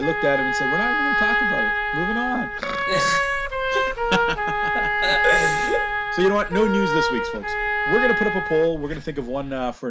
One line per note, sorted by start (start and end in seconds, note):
0.00 2.61 G#4
2.62 3.49 C#5
3.50 3.94 C5
3.96 4.36 A#4
4.36 6.51 G#4
6.51 7.38 A#4
7.42 8.73 G#4